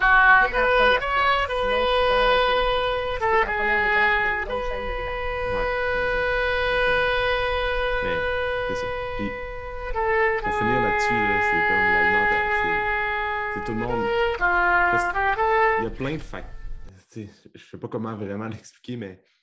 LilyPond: \new Staff \with { instrumentName = "oboe" } { \time 4/4 \tempo 4 = 121 fis'4 b'4 cis''4 b'4~ | b'2~ b'8 a'8 gis'4~ | gis'4 b'2.~ | b'1~ |
b'1 | a'4 gis'2.~ | gis'1 | ais'4 f'4. g'8 a'4 | }